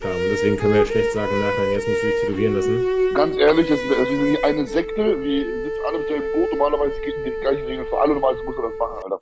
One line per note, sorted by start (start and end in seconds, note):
0.02 0.59 A#4
0.59 0.88 G#4
0.88 1.17 A#4
1.17 1.75 B4
1.75 2.33 A#4
2.35 3.50 F#4
3.50 4.66 B4
4.66 9.02 A4